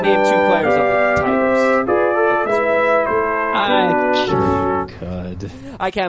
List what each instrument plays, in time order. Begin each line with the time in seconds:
0.00 tuba G3, trombone D4, horn B4, trumpet G5
0.62 tuba B3, trombone G4, horn D5, trumpet F5
1.24 tuba C4, horn C5, trumpet E5
1.85 tuba F4, trombone G#4, horn B4, trumpet D5
2.15 trombone A4, horn A4
2.44 tuba G#3, trombone E4, horn B4, trumpet E5
3.05 tuba A3, horn A4, trumpet C5
3.66 tuba B3, trombone D4, horn F#4, trumpet B4
4.27 tuba F#3, trombone C#4, trumpet A4